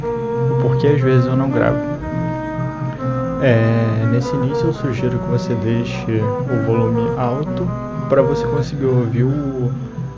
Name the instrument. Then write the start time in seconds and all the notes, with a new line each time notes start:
bassoon
0.01 A#3
0.99 C4
1.48 D4
2.00 D#4
2.97 C4
3.48 G#3
3.98 C#4
4.21 B3
4.49 A#3
4.72 G#3
4.96 F#3
6.18 B3
6.45 C#4
6.71 B3
6.92 A#3
7.19 G#3
7.44 F#3
7.65 G#3
8.16 A#3